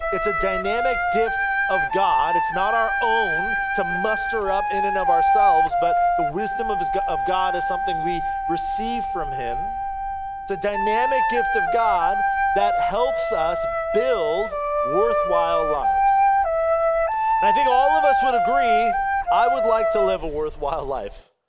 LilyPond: \new Staff \with { instrumentName = "flute" } { \time 4/4 \tempo 4 = 95 e''4 f''4 g''4 a''4 | g''2. gis''4 | g''4 f''4 g''2~ | g''1~ |
g''4 a''4 g''8 f''8 g''4 | f''8 e''2~ e''8 d''4~ | d''4 g''4 e''4 a''4 | g''4 f''4 g''8 f''8 e''4 | }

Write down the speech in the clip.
It's a dynamic gift of God. It's not our own to muster up in and of ourselves, but the wisdom of, his, of God is something we receive from Him. It's a dynamic gift of God that helps us build worthwhile lives. And I think all of us would agree I would like to live a worthwhile life.